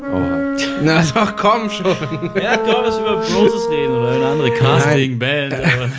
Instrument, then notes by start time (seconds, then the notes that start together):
bassoon
0.00 C#4
0.86 G#3
2.47 A3
3.33 A#3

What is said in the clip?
Oha. Na, doch, komm schon. Ja, komm, dass wir über Broses reden oder eine andere Casting-Band.